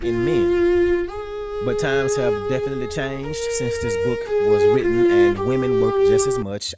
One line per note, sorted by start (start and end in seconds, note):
0.01 1.08 F4
1.08 3.22 G#4
3.23 4.26 A#4
4.26 4.80 G#4
4.82 5.35 F4
5.36 6.42 G4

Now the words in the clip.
in men. But times have definitely changed since this book was written, and women work just as much